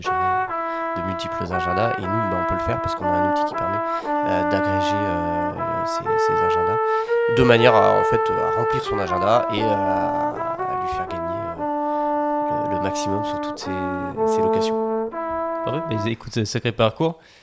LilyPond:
\new Staff \with { instrumentName = "trombone" } { \time 4/4 \tempo 4 = 119 fis'4 e'2 fis'4 | e'2 d'4 e'4 | d'2. e'4 | a'2 ais'4 a'4~ |
a'4. g'8 f'8 e'8 d'4~ | d'8 e'8 fis'4 e'4 d'4~ | d'2. cis'4 | a2 e'2 | }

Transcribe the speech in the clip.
gérer euh, de multiples agendas et nous ben, on peut le faire parce qu'on a un outil qui permet euh, d'agréger euh, ces, agendas de manière à en fait à remplir son agenda et à, lui faire gagner le, maximum sur toutes ces, locations. Parfait, bah, écoute, sacré parcours.